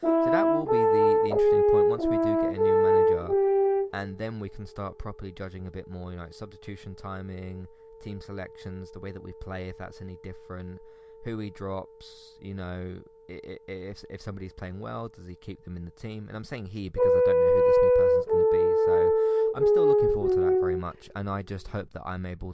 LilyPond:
\new Staff \with { instrumentName = "horn" } { \time 4/4 \tempo 4 = 92 e'4 a'4 gis'4 e'4 | a'4 g'4 a'2~ | a'1~ | a'1~ |
a'1~ | a'1~ | a'2 b'2 | a'2 gis'4 fis'4 | }